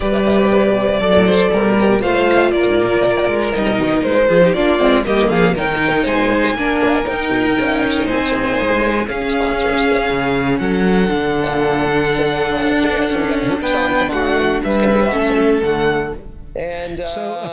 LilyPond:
<<
  \new Staff \with { instrumentName = "violin" } { \time 4/4 \tempo 4 = 119 d''1 | f''4 d''2 dis''4 | c''4 d''4 dis''8 f''8 g''4 | gis''2 g''2 |
gis''2 f''2~ | f''4 fis''2.~ | fis''2. g''4 | fis''4 e''2 fis''4 | }
  \new Staff \with { instrumentName = "violin" } { \time 4/4 b'2 d''8 c''8 ais'4 | c''4 ais'2.~ | ais'8 gis'16 g'16 f'4 g'8 gis'8 ais'4 | c''4 ais'2. |
c''2 gis'2~ | gis'4 a'2.~ | a'2. b'4 | fis'4 b'4 a'2 | }
  \new Staff \with { instrumentName = "viola" } { \time 4/4 g'2 a'4. g'8 | f'2. dis'4~ | dis'8 f'16 dis'16 d'8 c'8 ais4 dis'4~ | dis'4 d'4 dis'2~ |
dis'2 cis'2~ | cis'2 d'2~ | d'1~ | d'2 cis'4 a4 | }
  \new Staff \with { instrumentName = "cello" } { \time 4/4 g2 fis4 g4 | a4 ais4. gis8 g8 dis8 | gis8 f8 ais8 gis8 g8 f8 dis4 | gis4 ais4 dis'4 cis'4 |
c'4 gis4 cis'2 | cis4 fis4 d2~ | d4 d'4 cis'4 b4 | a4 g4 a4 d4 | }
>>